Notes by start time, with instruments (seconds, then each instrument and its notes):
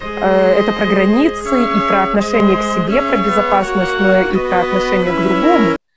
0.00 cello G#3, clarinet G#4, viola C5, oboe D#5
1.44 cello C#4, viola C#5, oboe E5
2.17 cello G#3, viola C5, oboe D#5
2.88 cello C#4, viola C#5, oboe E5
3.26 cello B3
3.61 cello A#3, clarinet F#4, oboe F#5
4.34 cello B3, viola B4, oboe D#5
5.05 cello C#4, clarinet E4, oboe E5
5.42 viola A#4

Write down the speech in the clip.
э, это про границы и про отношение к себе, про безопасность, но и про отношение к другому,